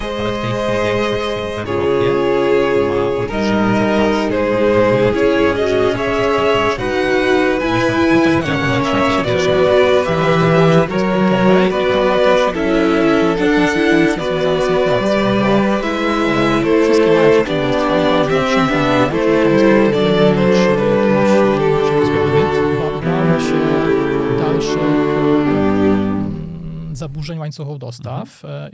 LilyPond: <<
  \new Staff \with { instrumentName = "violin" } { \time 4/4 \tempo 4 = 73 dis''2 cis''2 | dis''4~ dis''16 c''4 cis''8 dis''8 e''8.~ | e''16 fis''4 gis''4 fis''8 e''8 d''8.~ | d''16 e''4 cis''4 d''4 e''8.~ |
e''16 fis''4 d''2 e''8.~ | e''16 c''4 d''4 e''4 c''8.~ | c''16 d''8 c''8 b'4 a'4.~ a'16 | g'2 fis'4 g'4 | }
  \new Staff \with { instrumentName = "violin" } { \time 4/4 c''2 gis'2 | ais'4~ ais'16 gis'2 cis''8.~ | cis''16 b'2 cis''4 b'8.~ | b'4~ b'16 ais'4 b'4 a'8.~ |
a'4~ a'16 b'2~ b'8.~ | b'16 a'4 g'2 a'8.~ | a'4.~ a'16 g'4 fis'4~ fis'16 | e'2 d'2 | }
  \new Staff \with { instrumentName = "viola" } { \time 4/4 gis'2 f'2 | dis'2~ dis'16 e'8 fis'8 gis'8.~ | gis'16 fis'4 e'4 cis'4 fis'8.~ | fis'16 g'4 fis'2 e'8.~ |
e'16 d'8 e'8 fis'4 g'4 e'8.~ | e'4~ e'16 d'4 c'8 d'8 e'8.~ | e'16 d'2.~ d'8. | b4 a2 b4 | }
  \new Staff \with { instrumentName = "cello" } { \time 4/4 gis2 cis2 | g4~ g16 gis4 cis'4.~ cis'16~ | cis'16 dis'4 e'4 ais4 b8.~ | b16 e4 fis4 b4 cis'8.~ |
cis'16 d'4 b4 g4 gis8.~ | gis16 a4 b4 c'8 b8 a8 g16~ | g16 fis4 g4 d4.~ d16 | e8 d8 cis4 d4 g,4 | }
>>